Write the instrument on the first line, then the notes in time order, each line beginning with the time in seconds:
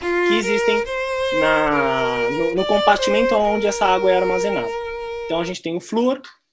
violin
0.02 F4
0.42 A#4
0.85 C5
1.71 A#4
2.57 D5
2.97 C5
3.44 A#4